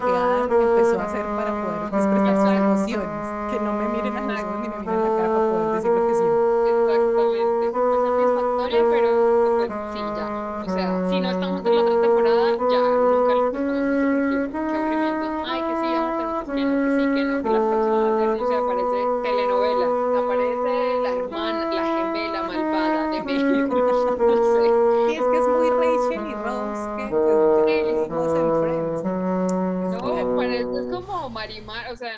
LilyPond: \new Staff \with { instrumentName = "bassoon" } { \time 4/4 \tempo 4 = 62 b8 ais8 gis4 g4 gis4~ | gis4 a4 ais2 | b4 ais4 gis4 fis4 | ais4 b4 cis'4 dis'4 |
e'4 cis'4 a4 b4~ | b2 e'4~ e'16 dis'8. | cis'8 b8 ais4 b4 gis4 | dis4 e4 fis4 b,4 | }